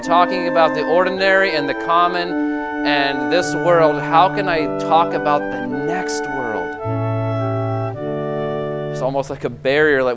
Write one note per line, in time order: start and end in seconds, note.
0.00 1.15 C4
0.00 1.13 D#4
0.00 1.16 C5
0.00 1.14 A5
1.15 2.25 C#4
1.15 2.27 E4
1.15 1.72 A#4
1.15 2.27 G5
1.73 4.56 A4
2.25 3.39 D4
2.25 6.79 D4
2.25 4.54 F#5
3.42 4.55 D3
4.55 5.68 G3
4.55 5.69 B4
4.55 5.10 E5
5.10 5.38 F#5
5.38 5.66 G5
5.68 6.82 A3
5.68 7.38 A4
5.68 6.79 F#5
6.79 7.94 A2
6.79 7.93 C#4
6.79 7.92 E5
7.38 7.94 G4
7.93 9.07 D3
7.93 9.09 A3
7.93 9.07 F#4
7.93 9.06 D5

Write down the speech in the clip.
talking about the ordinary and the common and this world, how can I talk about the next world? It's almost like a barrier that